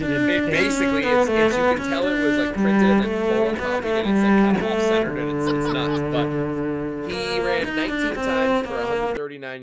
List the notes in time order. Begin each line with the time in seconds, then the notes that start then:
0.00 D4
0.53 C#4
1.03 B3
1.27 A3
1.51 B3
1.77 C#4
2.02 D4
2.55 G3
3.03 A3
3.59 B3
3.83 A3
4.04 G3
4.60 A3
5.06 D3
7.11 A#3
7.64 D#4
7.89 D4
8.15 C4
8.64 A#3